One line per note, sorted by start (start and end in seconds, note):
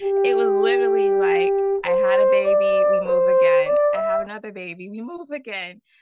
0.00 1.82 G4
1.85 2.44 C5
2.44 3.04 D5
3.05 3.65 C5
3.65 3.94 D5
3.94 4.25 E5